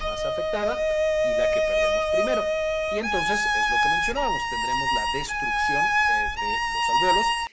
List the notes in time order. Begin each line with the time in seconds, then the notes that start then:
0.00 D#5
3.02 G#5
4.15 A#5
5.28 G#5
6.36 A#5